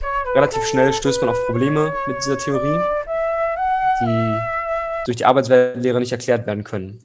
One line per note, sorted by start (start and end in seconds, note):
0.01 0.24 C#5
0.24 0.50 B4
0.52 1.03 A4
1.03 1.53 B4
1.53 2.53 C#5
2.53 3.04 D5
3.06 3.56 E5
3.56 4.05 F#5
4.05 5.06 E5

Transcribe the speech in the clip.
relativ schnell stößt man auf Probleme mit dieser Theorie, die durch die Arbeitsweltlehre nicht erklärt werden können.